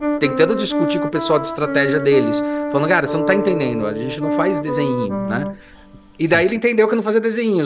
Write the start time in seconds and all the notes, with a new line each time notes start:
0.00 D4
0.21 C4
0.68 D4
1.12 E4
1.62 C#4
2.08 D4
3.03 D3
4.18 D4
4.64 B3
5.08 G3